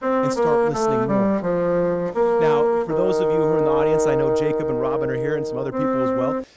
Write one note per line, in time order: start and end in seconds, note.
0.01 0.35 C4
0.35 0.71 A#3
0.73 1.07 A3
1.07 1.41 G3
1.41 2.13 F3
2.14 2.85 A#3
2.87 5.70 D#3
5.70 6.42 C4